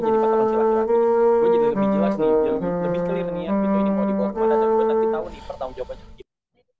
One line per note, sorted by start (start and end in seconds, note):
0.00 0.86 A3
0.86 1.73 A#3
1.74 2.16 G3
2.16 2.59 D#3
2.59 3.46 F3
3.46 4.33 G3
4.34 5.21 A3